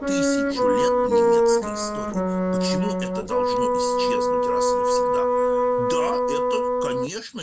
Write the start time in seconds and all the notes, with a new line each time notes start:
0.00 C#4
0.55 B3
1.09 A#3
1.60 G#3
2.13 F#3
3.28 B3